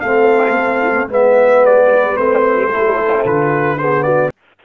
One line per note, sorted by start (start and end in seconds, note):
0.00 1.08 A3
0.00 1.09 C4
0.00 1.08 A4
0.00 1.07 F5
1.08 2.16 G#3
1.08 2.15 B3
1.08 2.71 B4
1.08 1.65 E5
1.65 2.16 D5
2.15 3.24 A3
2.15 2.69 C4
2.15 3.23 C5
2.72 3.25 E4
2.72 3.79 A4
3.25 4.31 D3
3.25 3.78 F4
3.25 3.78 B4
3.78 4.31 B3
3.78 4.04 G#4
3.78 4.02 C5
4.02 4.31 F#4
4.02 4.29 D5